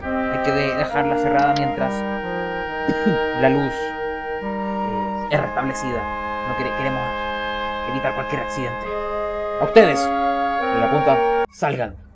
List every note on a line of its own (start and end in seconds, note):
0.00 0.91 C4
0.00 0.88 G4
0.00 0.88 D#5
0.88 1.35 A#3
0.88 1.78 D4
0.88 5.30 A#4
0.88 1.76 F5
1.35 1.76 G#3
1.76 2.20 G3
1.76 8.82 D#4
1.76 4.42 G5
2.22 2.66 F3
2.66 4.40 D#3
4.40 5.29 G3
4.40 5.31 A#5
5.31 9.73 G#3
5.31 9.71 C5
5.31 8.84 G#5
8.82 10.59 G#4
8.82 9.73 D#5
9.71 10.59 C#4
9.71 11.45 C#5
9.71 10.61 F5
10.59 11.03 C4
10.59 11.45 A#4
10.59 11.45 G5
11.06 11.45 A#3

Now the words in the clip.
Hay que de- dejarla cerrada mientras la luz eh, es restablecida. No quere- queremos evitar cualquier accidente. ¡A ustedes! Y apunta, salgan.